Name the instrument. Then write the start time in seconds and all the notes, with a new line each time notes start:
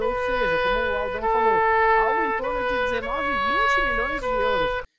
oboe
0.00 B4
1.21 A4
2.42 B4
3.01 C#5
4.21 B4